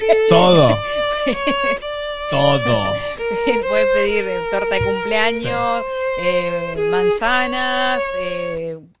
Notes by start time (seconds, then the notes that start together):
0.00 A4
0.48 D5
1.32 C#5
1.81 D5
3.17 A#4
3.62 C5
4.07 A#4
5.43 C5
6.75 G#4
7.22 C#5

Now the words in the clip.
todo, todo. Puedes pedir eh, torta de cumpleaños, eh, manzanas, eh,